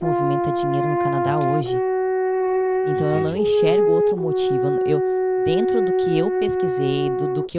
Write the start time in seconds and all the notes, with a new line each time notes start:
0.01 F4
1.64 F#4
3.35 G#4
4.16 F#4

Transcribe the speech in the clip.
movimenta dinheiro no Canadá Ok. hoje. Então eu não Entendi. enxergo outro motivo. Eu- dentro do que eu pesquisei, do, do que